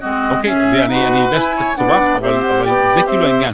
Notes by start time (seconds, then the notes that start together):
0.00 G#3 C4 F#4 D#5
0.42 C#4 G#4 E5
0.86 D#4 F#4 B4 F#5
1.32 E4 G#5
1.56 C#5
1.75 B3 D4 D5 F#5
1.87 E4
1.96 D4
2.20 C4 G4 C5 E5
2.41 F#5
2.64 B3 D5 G5
3.06 C4 C5 E5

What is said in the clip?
אוקיי? זה, אני, אני יודע שזה קצת מסובך, אבל, אבל זה כאילו העניין.